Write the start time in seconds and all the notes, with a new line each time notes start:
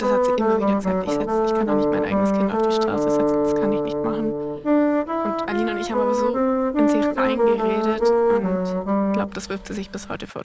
0.00 B3
0.38 A3
0.59 G3
0.84 F#3
1.04 D3
1.25 A3
1.65 D3
2.10 G3
2.50 A3
2.90 D3
4.63 D4
5.06 E4
5.48 F4
5.91 B3
6.32 C4
6.73 D4
7.15 C4
7.37 A#3
7.56 A3
7.99 A#3
8.42 F#3
8.84 G3